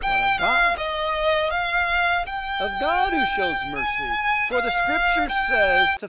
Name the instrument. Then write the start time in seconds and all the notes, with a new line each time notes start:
violin
0.02 G5
0.38 F5
0.77 D#5
1.50 F5
2.26 G5
3.75 G#5
4.52 F5
5.29 G5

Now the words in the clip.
But of God. Of God who shows mercy. For the scripture says to